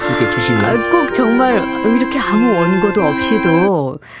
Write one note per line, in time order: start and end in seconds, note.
0.00 0.35 D4
0.00 1.45 F4
0.00 0.72 A4
0.00 0.74 F5
0.35 0.71 C4
0.71 1.08 A#3
0.71 1.09 D5
0.71 2.23 G5
1.09 1.46 G3
1.09 1.47 A#4
1.47 2.22 C4
1.47 2.21 E4
1.47 3.68 C5
2.22 2.96 F3
2.22 2.96 F4
2.22 2.97 A5
2.96 3.68 C4
2.96 3.68 E4
2.96 3.68 G5